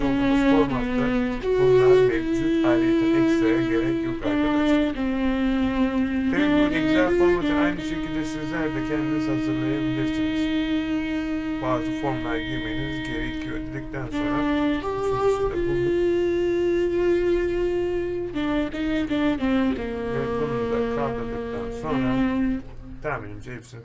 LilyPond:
\new Staff \with { instrumentName = "viola" } { \time 4/4 \tempo 4 = 85 cis'4 b4 fis'4 e'4~ | e'2 d'4 c'4~ | c'4 d'8 dis'8 f'8 d'8 dis'4~ | dis'1~ |
dis'1 | d'4 g'4 f'2~ | f'2 d'8 dis'8 d'8 c'8 | ais2. c'4 | }